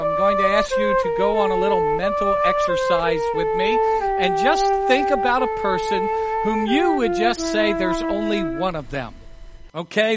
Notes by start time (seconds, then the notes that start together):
0.00 D5
0.70 C5
1.03 A#4
1.34 A4
2.01 D5
2.67 C5
3.03 A#4
3.34 A4
4.00 G4
5.37 A4
6.66 G4
7.00 F4
7.36 E4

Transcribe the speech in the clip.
I'm going to ask you to go on a little mental exercise with me and just think about a person whom you would just say there's only one of them. Okay,